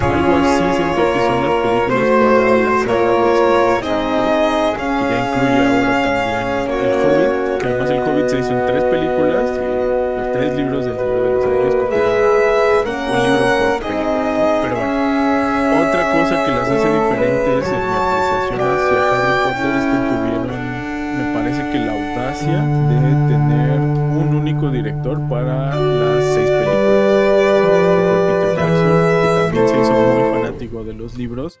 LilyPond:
<<
  \new Staff \with { instrumentName = "violin" } { \time 4/4 \tempo 4 = 63 cis''2 c''4 cis''4 | dis''4 f''2 cis''4 | dis''1~ | dis''8 e''4 fis''4 dis''4 e''8~ |
e''2~ e''8 a''4 g''8~ | g''4. fis''2~ fis''8~ | fis''2. d''4~ | d''2 e''4 c''4 | }
  \new Staff \with { instrumentName = "flute" } { \time 4/4 gis'4 ais'4 c''4 ais'4 | gis'2. fis'4~ | fis'2.~ fis'8 b'8~ | b'4. ais'4 gis'4.~ |
gis'4. a'8 b'8 cis''4 d''8~ | d''8 a'2.~ a'8~ | a'2. fis'4 | b'2. a'4 | }
  \new Staff \with { instrumentName = "horn" } { \time 4/4 f'2 fis'4 f'4 | dis'4 cis'2. | b2.~ b8 fis'8~ | fis'8 gis'4 cis'4 dis'4 cis'8~ |
cis'2~ cis'8 fis'4.~ | fis'8 e'4 d'2~ d'8~ | d'1 | g'2 gis'4 e'4 | }
  \new Staff \with { instrumentName = "double bass" } { \time 4/4 cis'4 ais4 a4 ais4 | c'4 cis'2 ais4 | b1 | ais8 gis4 ais4 c'4 cis'8~ |
cis'4. a8 gis8 fis4 b8~ | b8 cis'4 d'2 d8~ | d1 | g4 f4 e4 a4 | }
>>